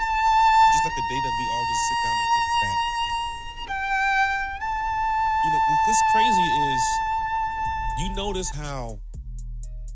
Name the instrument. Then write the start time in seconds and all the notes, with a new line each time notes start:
violin
0.00 A5
0.89 A#5
3.67 G5
4.59 A5